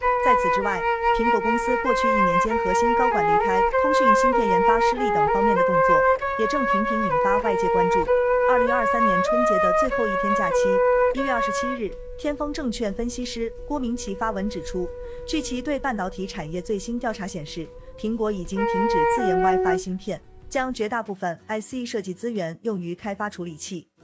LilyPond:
\new Staff \with { instrumentName = "flute" } { \time 4/4 \tempo 4 = 97 b'4 ais'2 c''4 | ais'4 gis'8 ais'8 c''4 ais'4 | gis'8 ais'8 c''4 cis''4. b'8 | ais'4 b'4 cis''4 dis''4 |
cis''4 b'4 cis''4 b'4~ | b'1~ | b'1~ | b'2 ais'4 fis'4 | }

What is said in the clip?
在此之外，苹果公司过去一年间核心高管离开、通讯芯片研发失利等方面的动作，也正频频引发外界关注。二零二三年春节的最后一天假期，一月二十七日，天风证券分析师郭明奇发文指出，据其对半导体产业最新调查显示，苹果已经停止自研 WiFi 芯片。将绝大部分 IC 设计资源用于开发处理器。